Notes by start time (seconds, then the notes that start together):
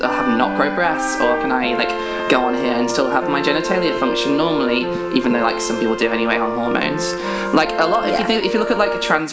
0.00 B3 D4 D5 G5
0.39 G3 B4
0.80 C4 D#4 G4
1.20 A#3
1.58 A3 F4 C5 F5
2.03 D#5
2.40 A#3 D5
2.81 A#4
3.20 F3 A4 C5
3.58 A3 C5
4.00 A#3 D5
4.43 A#4
4.79 F3 A4 C5
5.19 A3 C5
5.97 A#3 D5
6.40 A#4
6.79 F3 A4 C5
7.20 G3 A#4
7.59 A3 C5 F5
8.39 A#3 A#4 D5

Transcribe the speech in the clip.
or have not grow breasts, or can I like go on here and still have my genitalia function normally, even though like some people do anyway on hormones. Like a lot, if Yeah. you think if you look at like trans